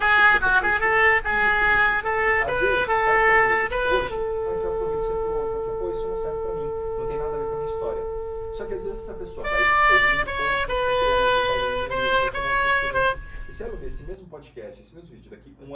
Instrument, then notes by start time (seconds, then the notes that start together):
oboe
0.00 G#4
0.41 F#4
0.62 G#4
0.79 A4
1.24 G#4
2.03 A4
2.47 B4
2.87 A4
3.70 B4
4.10 A4
9.43 D5
10.26 C#5
10.68 B4
11.89 C5
12.33 C#5
12.93 C5